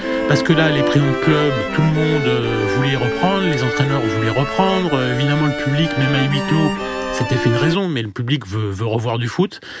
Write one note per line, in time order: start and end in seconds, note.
0.00 0.50 A3
0.00 0.48 C4
0.00 0.47 E4
0.00 0.48 C5
0.47 0.99 B3
0.47 0.95 D4
0.47 0.73 G4
0.47 0.99 D5
0.73 0.96 F4
0.96 1.23 C4
0.96 1.20 E4
0.96 1.45 G4
0.96 1.92 E5
1.20 1.47 B3
1.20 1.44 D4
1.45 1.66 A3
1.45 2.41 C4
1.45 1.69 C5
1.66 1.90 G3
1.66 1.93 A#4
1.92 2.41 A3
1.92 2.41 A4
1.92 2.41 F#5
2.41 2.92 B3
2.41 2.90 D4
2.41 2.89 G4
2.41 3.40 G5
2.90 3.42 A3
2.90 3.37 C#4
2.90 4.35 A4
3.37 3.85 D4
3.37 3.87 D4
3.37 3.88 F#5
3.87 4.35 C#4
3.87 4.36 E4
3.87 4.84 E5
4.36 4.86 A3
4.36 5.80 A4
4.36 4.84 C#5
4.85 5.82 D4
4.85 6.77 D5
4.85 5.82 F#5
5.80 6.05 A#3
5.80 6.28 D4
5.80 6.30 G5
6.05 6.27 A3
6.27 6.75 G3
6.27 7.24 G4
6.27 6.77 A#5
6.77 7.27 C4
6.77 7.25 D#5
6.77 7.74 A5
7.25 7.75 D4
7.25 7.75 F4
7.25 7.73 D5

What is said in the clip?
parce que là, les présidents de club, tout le monde euh, voulait reprendre, les entraîneurs voulaient reprendre. Euh, évidemment, le public, même à huis clos, c'était fait une raison, mais le public veut, veut revoir du foot.